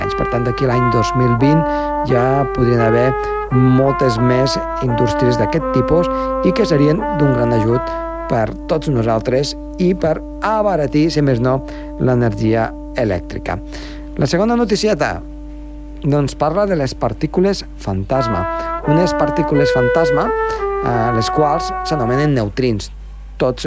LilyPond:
\new Staff \with { instrumentName = "trombone" } { \time 4/4 \tempo 4 = 86 g'4 f'4 d'4 g'4 | gis'4 g'8 f'8 e'4 d'4 | c'2 d'4 e'4 | d'1~ |
d'1~ | d'1~ | d'2 e'4 d'4 | b'4 a'8 g'8 fis'2 | }